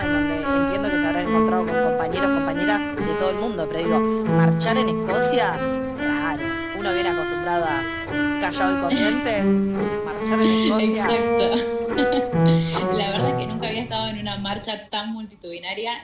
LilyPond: \new Staff \with { instrumentName = "double bass" } { \time 4/4 \tempo 4 = 141 d'4 cis'4 d'4 a4 | b4 cis'4 d'4 gis4~ | gis4 a4 e4 a4 | b4 c'4 d'4 e'4 |
f'2 e'4 d'4 | cis'4 d'4 g4 gis4 | a2 ais2 | b4 e4 fis4 b,4 | }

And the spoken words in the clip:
En donde entiendo que se habrán encontrado con compañeros, compañeras de todo el mundo, pero digo, marchar en Escocia, raro. Uno viene acostumbrado a callado y corrientes, marchar en Escocia. Exacto. La verdad es que nunca había estado en una marcha tan multitudinaria.